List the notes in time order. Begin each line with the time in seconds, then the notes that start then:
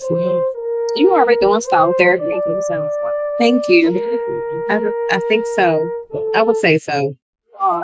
0.00 C5
0.54 A#4
1.64 C5
2.18 D5
3.84 A#4
6.10 A4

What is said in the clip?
flow. You already doing style therapy. it sounds like. Thank you. I I think so. I would say so.